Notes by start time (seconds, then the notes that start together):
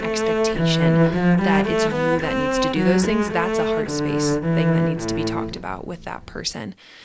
0.00 A3
0.58 E3
1.13 F3
1.38 G3
1.65 A3
1.91 B3
2.22 C4
2.75 F#3
3.05 G#3
3.30 A3
3.87 D3
4.42 E3
4.96 A2